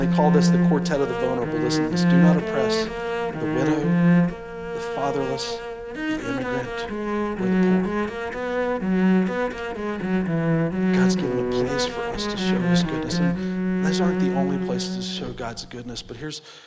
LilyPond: \new Staff \with { instrumentName = "cello" } { \time 4/4 \tempo 4 = 126 f2 ais4 dis4 | f4 a4 ais4 dis4 | f4 ais2.~ | ais8 dis'8 cis'8 b8 ais8 gis4 fis8~ |
fis8 gis8 ais8 b4 fis4 b8 | ais8 gis8 fis8 e4 fis4 b,8~ | b,8 b8 ais8 gis8 fis8 f8 dis8 f8 | fis1 | }